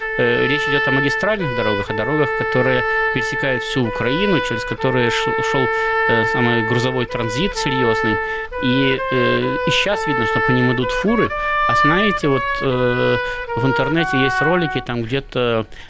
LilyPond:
\new Staff \with { instrumentName = "oboe" } { \time 4/4 \tempo 4 = 129 a'2. b'4 | a'1~ | a'16 b'2 a'4.~ a'16~ | a'2.~ a'16 b'8.~ |
b'16 a'2 b'4 c''8.~ | c''16 b'4 a'2 b'8 cis''16~ | cis''16 d''2 cis''4 b'8.~ | b'4 ais'4 fis'2 | }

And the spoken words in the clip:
э, речь идет о магистральных дорогах, о дорогах, которые пересекают всю Украину, через которые шел, шел э, самый грузовой транзит серьезный. И, э, и сейчас видно, что по ним идут фуры. А знаете, вот э, в интернете есть ролики, там где-то